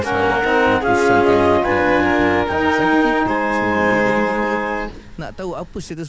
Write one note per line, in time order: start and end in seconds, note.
0.00 0.43 A#3
0.00 0.41 C#4
0.00 0.80 A#4
0.00 0.82 F#5
0.41 0.82 C4
0.41 0.81 D#4
0.80 1.63 C#4
0.80 2.44 F4
0.80 1.61 G#4
0.80 1.23 F5
1.23 1.64 D#5
1.63 2.46 D4
1.63 2.03 B4
1.63 2.45 G#5
2.03 3.24 A#4
2.47 4.91 D#4
2.47 3.26 D#4
2.47 3.28 G5
3.26 4.88 G#3
3.26 4.88 C5
3.26 4.90 G#5